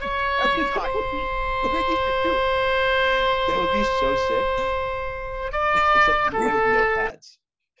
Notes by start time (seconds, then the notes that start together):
0.00 C#5
0.83 C5
5.52 D5
6.32 A4